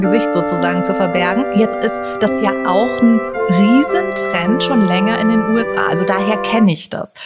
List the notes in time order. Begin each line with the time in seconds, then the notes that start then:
0.00 D4 A4 D5 F5
0.56 C4
1.11 B3 G4
2.19 C4 E5
2.26 C5
2.79 B3
3.33 A3 F4 F5
3.87 G3 G4 E5
4.43 F3 A4 D5
5.56 G3 G4 B4
6.12 F4